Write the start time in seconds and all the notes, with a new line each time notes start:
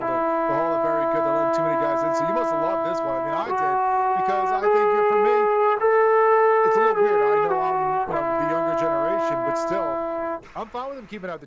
0.00 E4
3.47 F#4
4.62 G#4
5.80 A4
6.95 G#4
7.49 F#4
8.11 E4